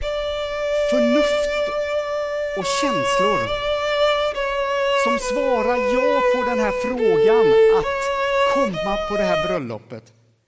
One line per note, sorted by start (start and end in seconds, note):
0.02 2.61 D5
2.61 3.47 C#5
3.47 4.34 D5
4.34 5.20 C#5
5.20 6.94 B4
6.98 7.83 A4
7.83 8.70 C#5
8.73 9.57 D#5